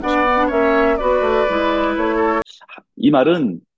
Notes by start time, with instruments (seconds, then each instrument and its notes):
0.00 bassoon B3, clarinet D4, oboe D5, flute F#5
0.26 clarinet B3
0.37 clarinet D4
0.47 bassoon A#3, clarinet C#4, oboe C#5, flute E5
0.96 bassoon B3, clarinet F#4, oboe B4, flute D5
1.20 bassoon A3
1.48 bassoon G#3, clarinet E4
1.97 bassoon A3, flute C#5
2.16 oboe A4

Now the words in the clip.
것입니다. 이 말은